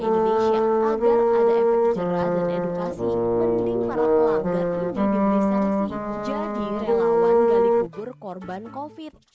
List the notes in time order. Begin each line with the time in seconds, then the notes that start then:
0.00 A3
0.99 A#3
1.94 F3
2.96 A#2
3.93 D#3
4.42 F3
4.96 G3
5.88 G#3
6.85 A#3